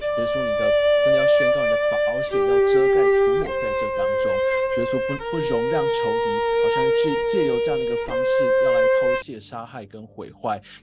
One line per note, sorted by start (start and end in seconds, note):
0.00 2.29 D5
2.29 3.45 G4
3.46 5.19 C5
5.19 8.07 A#4
8.09 9.22 C5